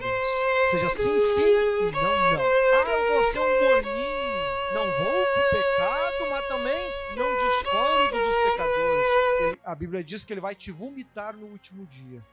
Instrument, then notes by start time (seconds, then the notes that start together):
violin
0.00 C5
0.97 G#4
1.94 C#5
2.37 C5
2.85 A#4
3.35 C5
3.83 C#5
7.16 B4
7.65 C#5
8.12 A#4
8.58 B4